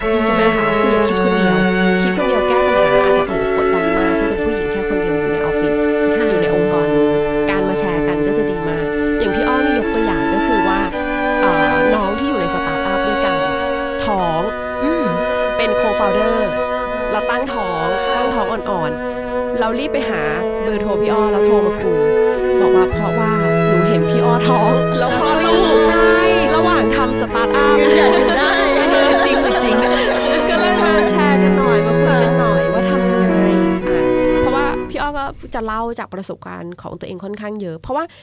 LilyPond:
<<
  \new Staff \with { instrumentName = "violin" } { \time 4/4 \tempo 4 = 55 e''4 fis''4 d''4 e''4 | fis''1~ | fis''8 g''8 a''4 g''4 fis''4~ | fis''4 dis''2. |
fis''4 dis''2.~ | dis''4 e''4 dis''4 cis''4~ | cis''4 b'4 cis''4 dis''4~ | dis''4 cis''2 b'4 | }
  \new Staff \with { instrumentName = "violin" } { \time 4/4 cis''2 b'4 a'4~ | a'1~ | a'2 b'4 cis''4~ | cis''4 b'2. |
cis''4 b'2.~ | b'2. a'4~ | a'4 gis'4 fis'2 | gis'2 fis'8 e'8 dis'4 | }
  \new Staff \with { instrumentName = "viola" } { \time 4/4 a'2 fis'8 g'8 fis'8 e'8 | d'1~ | d'4 e'4 d'4 cis'4~ | cis'4 fis'2.~ |
fis'2. gis'4 | a'8 fis'8 gis'2 e'4~ | e'4 dis'4 cis'4 b4~ | b2 ais4 fis4 | }
  \new Staff \with { instrumentName = "cello" } { \time 4/4 a8 gis8 fis4 b4 cis'4 | d'2 d2 | d'4 cis'4 b4 ais4~ | ais4 b2. |
ais4 b4 a4 gis4 | b4 e2 a4 | a,4 gis4 ais4 b8 ais8 | gis8 fis8 e4 fis4 b,4 | }
>>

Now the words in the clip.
ใช่ไหมคะ คืออย่าคิดคนเดียวคิดคนเดียวแก้ปัญหาอาจจะโอ้โหกดดันมาก ฉันเป็นผู้หญิงแค่คนเดียวอยู่ในออฟฟิศค่ะอยู่ในองค์กรนี้การมาแชร์กันก็จะดีมาก อย่างพี่อ้อมนี่ยกตัวอย่างก็คือว่าอ่าน้องที่อยู่ในสตาร์ทอัพด้วยกันท้องอืม เป็นโคฟ o เดอร์ เราตั้งท้องค่ะตั้งท้องอ่อนๆ เรารีบไปหาเบอร์โทรพี่อ้อแล้วโทรมาคุยบอกว่าเพราะว่าหนูเห็นพี่อ้อท้อง แล้วคลอดลูกใช่ระหว่างทำสตาร์ทอัพยืนหยัดอยู่ได้จริงเหมือนจริงก็เลยมาแชร์กันหน่อยมาคุยกันค่ะหน่อยว่าทำยังไงอ่าเพราะว่าพี่อ้อก็จะเล่าจากประสบการณ์ของตัวเองค่อนข้างเยอะ เพราะว่า